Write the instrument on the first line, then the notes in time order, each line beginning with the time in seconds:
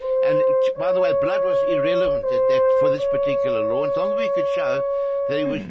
horn
0.00 C5
0.75 C#5
2.22 C5
2.97 C#5